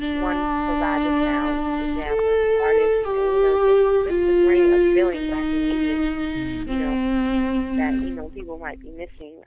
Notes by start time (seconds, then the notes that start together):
0.00 D4
2.06 A4
3.04 G4
4.09 F4
5.13 D#4
6.66 C4